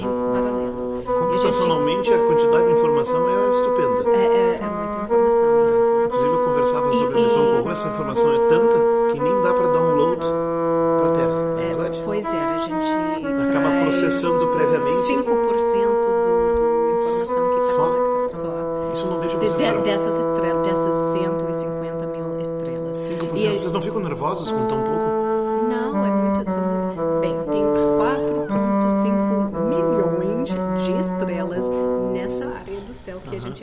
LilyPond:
\new Staff \with { instrumentName = "bassoon" } { \time 4/4 \tempo 4 = 59 b,4 b4 ais4 b4 | ais8 gis8 ais4 b4 ais8 gis8 | ais4 b4 e2 | e'8 dis'8 cis'4 b4 ais4~ |
ais4 b4 e2~ | e1 | a4. g8 fis8 e8 d4 | g4 e4 fis4 b,4 | }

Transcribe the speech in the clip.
Em paralelo. E a gente- Computacionalmente, a, quantidade de informação é estupenda. É, é, é muita informação isso. Inclusive, eu conversava E- sobre a missão e- Corro, essa informação é tanta que nem dá para download para a Terra, não é, É, verdade? Pois é, a gente Acaba processando previamente. 5% do, do informação que está conectada só. Isso não deixa De- vocês... de- nervo- dessas estrelas, dessas 150 mil estrelas. 5%. E- Vocês não ficam nervosos com tão pouco? Não, é muito, são muito. Bem, tem 4,5 milhões de estrelas nessa área do céu que a gente